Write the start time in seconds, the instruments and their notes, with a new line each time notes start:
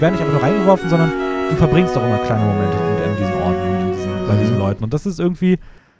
0.00 cello C#4, clarinet E4, viola G#4, violin E5
0.76 cello A#3, clarinet C#4, viola F#4, violin F#5
1.19 violin E5
1.57 clarinet B3, cello B3, violin D#5
2.36 cello E3, viola G#4, violin C#5
3.16 cello F#3, clarinet A#3, viola F#4
3.93 cello B2, clarinet F#3, violin D#5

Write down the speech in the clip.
werden nicht einfach nur reingeworfen, sondern du verbringst auch immer kleine Momente in, in diesen Orten und in diesen, bei Mhm. diesen Leuten. Und das ist irgendwie